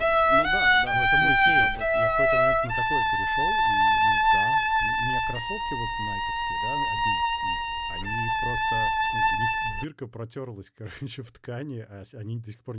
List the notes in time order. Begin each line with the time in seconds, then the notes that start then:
0.00 E5
0.44 F#5
0.86 G5
1.80 E5
2.68 A5
5.34 A#5
8.04 A5